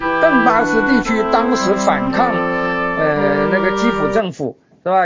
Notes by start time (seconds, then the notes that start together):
0.00 E3 E4 G4 B4
0.52 D4 F#4
1.03 A3 C4 E4 C5
1.59 G3
2.10 F3 A4 D5
3.14 G3 G4 A#4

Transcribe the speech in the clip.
顿巴斯地区当时反抗呃那个基辅政府，是吧？